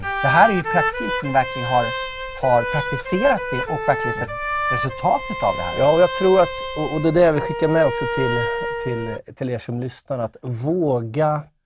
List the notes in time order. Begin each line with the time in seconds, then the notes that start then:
0.02 G4
0.63 A4
0.92 B4
1.23 C5
2.42 B4
3.04 C5
3.36 B4
3.66 A4
4.27 D5
4.88 C5
7.34 A#4